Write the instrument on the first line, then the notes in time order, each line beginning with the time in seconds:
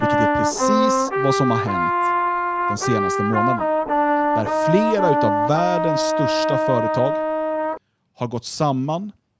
trombone
0.00 D4
0.58 C4
1.10 G4
1.67 F4
2.81 G4
3.33 F4
3.58 D#4
3.88 D4
4.45 D#4
4.96 D4
5.55 D#4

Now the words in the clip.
Vilket är precis vad som har hänt den senaste månaden. Där flera av världens största företag har gått samman